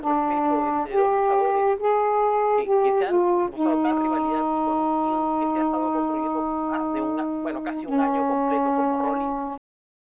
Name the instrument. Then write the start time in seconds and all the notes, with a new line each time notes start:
saxophone
0.00 D4
0.90 G4
1.78 G#4
2.63 G4
3.05 F4
3.52 D#4
7.84 C#4